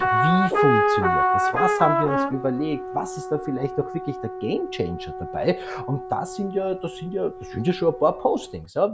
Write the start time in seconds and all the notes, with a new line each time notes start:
0.00 F#4
0.55 G#4
1.03 F#4
1.56 G#4
1.80 E4
2.07 C#4
2.31 F#4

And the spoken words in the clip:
Wie funktioniert das? Was haben wir uns überlegt? Was ist da vielleicht auch wirklich der Gamechanger dabei? Und das sind ja, das sind ja, das sind ja schon ein paar Postings, ja,